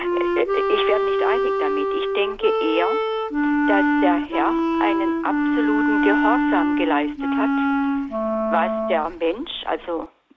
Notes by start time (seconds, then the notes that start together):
0.00 F4
0.45 G4
2.40 A4
3.30 D4
4.29 E4
5.24 D4
7.16 C#4
8.09 A3